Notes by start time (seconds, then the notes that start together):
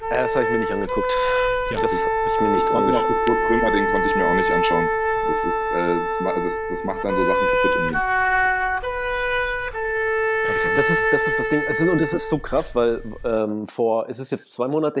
0.00 A4
0.87 B4
1.75 A4
7.07 B4
7.92 F#4
8.82 B4
9.73 A4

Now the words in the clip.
Äh, das habe ich mir nicht angeguckt. Ja. Das habe ich mir nicht Und auch angeschaut. das Kurt Krömer-Ding konnte ich mir auch nicht anschauen. Das ist, äh, das, das macht dann so Sachen kaputt in mir. Das ist, das ist das Ding. Es ist, und es ist so krass, weil ähm, vor, es ist jetzt zwei Monate